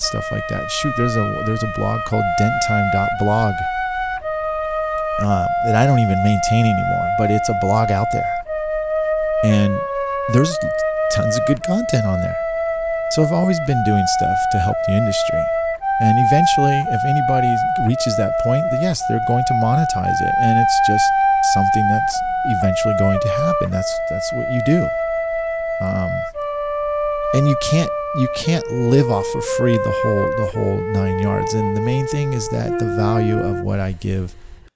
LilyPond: \new Staff \with { instrumentName = "flute" } { \time 4/4 \tempo 4 = 57 dis''2 f''4 fis''4 | dis''4 f''2. | dis''4 cis''4 dis''4 e''4~ | e''4 fis''4 e''4 g''4 |
fis''4 e''4 fis''4 g''4~ | g''4 fis''8 e''8 d''8 e''4.~ | e''4 d''2 ais'4 | c''4 a'2 f'4 | }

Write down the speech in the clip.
stuff like that. Shoot, there's a there's a blog called denttime.blog uh, that I don't even maintain anymore, but it's a blog out there, and there's tons of good content on there. So I've always been doing stuff to help the industry. And eventually, if anybody reaches that point, yes, they're going to monetize it. And it's just something that's eventually going to happen. That's that's what you do. Um, and you can't you can't live off of free the whole the whole nine yards. And the main thing is that the value of what I give